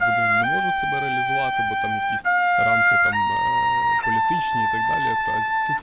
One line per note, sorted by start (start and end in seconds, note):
0.00 0.43 F5
0.43 2.22 G5
2.24 3.12 F5
3.12 4.02 A#5
4.02 5.81 A5